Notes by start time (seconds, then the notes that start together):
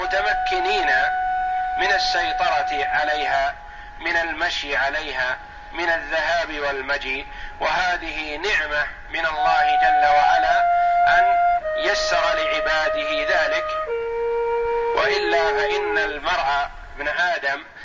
0.00 F#5
3.40 G#5
9.33 F#5
10.47 F5
11.60 D#5
13.87 A#4
15.01 G#4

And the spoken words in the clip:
متمكنين من السيطرة عليها. من المشي عليها من الذهاب والمجيء وهذه نعمة من الله جل وعلا أن يسر لعباده ذلك. وإلا فإن المرء ابن آدم